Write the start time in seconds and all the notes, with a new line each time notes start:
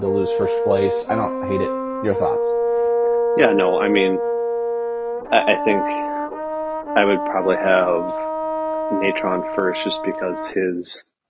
0.00 A#3
1.05 C4
2.09 A#3
5.25 D4
6.32 D#4
6.85 D4
7.35 D#4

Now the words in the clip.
to lose first place. I don't hate it. Your thoughts? Yeah, no, I mean, I, I think I would probably have Natron first, just because his